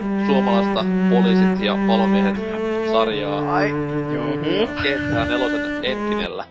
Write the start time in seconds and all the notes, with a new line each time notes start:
0.00 G3
0.79 F#3
1.57 G3
2.35 A3
3.11 D3
4.66 D4
5.85 G#3